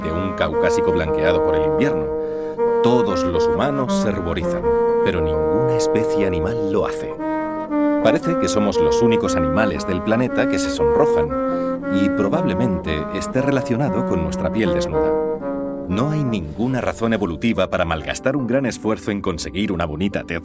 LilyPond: \new Staff \with { instrumentName = "bassoon" } { \time 4/4 \tempo 4 = 117 gis4 ais4 dis2~ | dis4 ais4 c'8 ais8 gis8 g8 | gis8 f8 ais4 dis2~ | dis2 dis'4 d'4 |
c'4 ais4 c'4 gis4 | cis'4 ais4 c'4 cis'4 | fis4 gis4 cis4 fis4~ | fis8 f8 dis4 cis4 gis4 | }